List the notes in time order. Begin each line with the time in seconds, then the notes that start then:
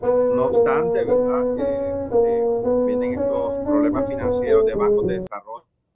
0.02 B3
0.52 A#3
1.07 B3
1.57 C#4
2.11 A#3
2.63 B3
3.16 C#4
3.65 D4
3.95 C#4
4.22 B3
4.46 A3
4.74 G#3
5.02 F#3